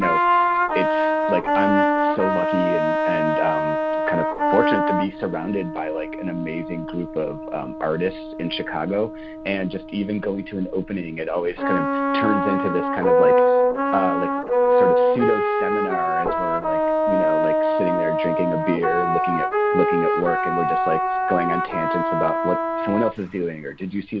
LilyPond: \new Staff \with { instrumentName = "trombone" } { \time 4/4 \tempo 4 = 83 f'4 dis'4 d'4 dis'4~ | dis'2 d'4 dis'4~ | dis'1~ | dis'1 |
cis'2 b4 cis'4 | b4 gis'4 fis'8 e'8 dis'4~ | dis'2 fis'4 gis'4 | fis'2 e'2 | }